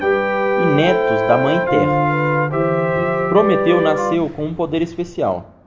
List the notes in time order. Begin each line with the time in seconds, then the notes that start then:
0.00 G3 G4 B4 G5
0.84 A3 E4 C5
1.66 D3 F4 F5
2.09 B4
2.49 E3 G4 C5 E5
2.95 F3
3.35 G3 B4 D5
3.96 F4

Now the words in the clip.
e netos da mãe Terra. Prometeu nasceu com um poder especial,